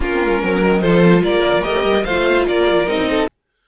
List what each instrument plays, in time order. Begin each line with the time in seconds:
0.00 cello A#3, viola C#4, violin F4 A#4
0.42 cello F#3, violin A#4
0.80 cello F3, viola F4, violin A4 C5
1.23 cello A#3, violin A#4 D5
1.63 cello A3, viola G4, violin D#5
1.84 cello G3
2.04 cello A3, viola F4, violin C5 F5
2.46 cello A#3, violin A#4 D5
2.87 cello C4, viola D#4, violin D#5
3.09 violin A4